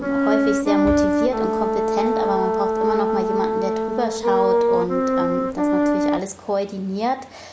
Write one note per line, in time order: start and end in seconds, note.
0.00 0.64 C#4
0.64 1.29 D4
1.31 4.22 A3
4.22 4.87 A#3
4.87 5.53 C4
5.56 6.20 D4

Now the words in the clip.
häufig sehr motiviert und kompetent, aber man braucht immer noch mal jemanden, der drüber schaut und ähm, das natürlich alles koordiniert.